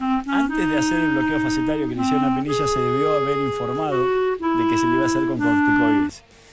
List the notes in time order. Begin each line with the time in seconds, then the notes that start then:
0.00 C4
0.25 C#4
0.48 D#4
1.94 C4
2.46 G#4
3.88 F#4
4.39 E4
5.36 D4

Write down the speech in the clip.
Antes de hacer el bloqueo facetario que le hicieron a Pinilla, se debió haber informado de que se le iba a hacer con corticoides.